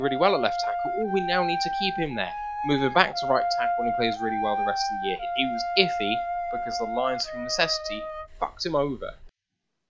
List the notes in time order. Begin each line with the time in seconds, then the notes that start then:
0.00 F5
1.03 G5
2.09 G#5
3.11 F5
4.14 G5
5.18 F5
7.23 D#5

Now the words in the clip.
really well at left tackle. Oh, we now need to keep him there. Move him back to right tackle and he plays really well the rest of the year. He was iffy because the Lions, from necessity, fucked him over.